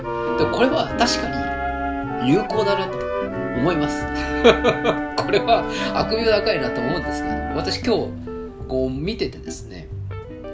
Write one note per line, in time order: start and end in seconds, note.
0.00 0.86 A#3
0.00 0.82 F4
0.00 0.83 A#4
0.00 0.85 D5
0.83 1.26 C4
0.83 1.25 D#4
0.83 2.05 G#4
0.83 1.23 D#5
1.23 2.48 C#4
1.23 2.07 C#4
1.23 2.05 F5
2.05 2.27 A3
2.05 2.26 A4
2.05 2.47 F#5
2.27 2.47 G#3
2.27 2.47 B4
2.47 2.88 F#3
2.47 3.09 F#4
2.47 2.89 C#5
2.47 2.87 A5
2.87 3.27 B3
2.87 3.30 B4
2.87 3.26 D5
3.10 3.30 G4
3.26 3.68 C#4
3.26 3.50 F#4
3.26 5.33 A4
3.26 3.67 E5
3.51 3.71 E4
3.70 4.11 D4
3.70 6.58 D4
3.70 5.74 F#5
4.11 4.92 D3
4.93 5.13 D4
5.14 5.34 C#4
5.33 5.55 B3
5.33 6.15 B4
5.56 5.75 A3
5.75 6.15 G3
5.75 6.98 E5
6.15 6.96 A3
6.15 7.78 A4
6.58 6.98 C#4
6.97 7.78 D3
6.97 7.38 D4
6.97 7.80 F#5
7.38 7.79 C#4